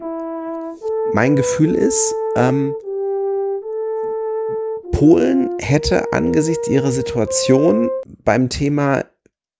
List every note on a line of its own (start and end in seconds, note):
0.00 0.79 E4
0.81 1.21 A4
1.22 1.61 B4
1.61 2.82 A4
2.83 3.61 G4
3.61 4.82 A4
4.83 5.64 F4
5.65 7.24 A#4
7.24 8.03 C5